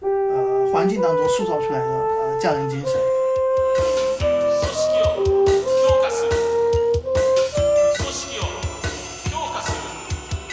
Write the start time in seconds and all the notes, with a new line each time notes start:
0.02 G4
0.95 B4
1.38 A4
2.83 C5
4.21 D5
4.72 D#5
5.16 G4
5.62 C5
6.07 A#4
7.03 C5
7.52 D5